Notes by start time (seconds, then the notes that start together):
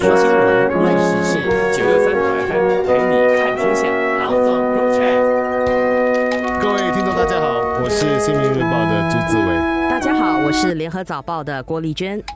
0.00 F#3 A#3 C#4 F#4
0.69 F3 G#3 C#5
1.44 F#3 A#3 F#4
1.77 G#3 B3
2.12 A#3 C#4
2.49 F#3 A#3
2.85 B3 D#5
3.56 A#3 C#4 E5
4.27 B3 D#5
6.42 F#4 B4
7.14 A#3
7.85 G#3 G#4
8.55 E3 E4 G#5
9.28 E4
10.00 D#4 F#4 F#5